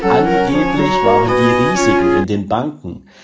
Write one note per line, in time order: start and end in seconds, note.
0.00 0.51 F#3
0.00 0.76 C#4
0.00 0.26 A4
0.00 0.50 F#5
0.26 0.51 A#4
0.51 0.75 F3
0.51 1.26 C#5
0.51 0.77 G#5
0.75 1.00 F#3
0.75 1.76 F#4
0.75 1.27 A#5
1.02 1.26 A#3
1.26 1.72 B3
1.26 1.75 D#5
1.26 2.24 G#5
1.72 2.22 C#4
1.72 2.24 F4
1.72 2.00 C#5
2.01 2.24 G#4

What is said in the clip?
Angeblich waren die Risiken in den Banken